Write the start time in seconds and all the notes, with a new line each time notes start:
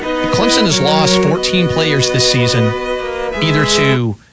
0.00 B3 D#4 B4 D#5
0.37 E4
0.68 F#3 F#4 A#4 C#5
1.34 B3 B4 D#5
2.98 A#3
3.31 G#3 G#4 E5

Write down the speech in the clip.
Clemson has lost 14 players this season, either to